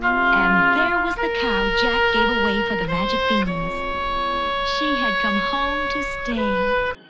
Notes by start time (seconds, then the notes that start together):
0.02 F4
1.16 A#4
2.87 C5
3.46 C#5
6.36 B4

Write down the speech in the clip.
and there was the cow Jack gave away for the magic beans. She had come home to stay,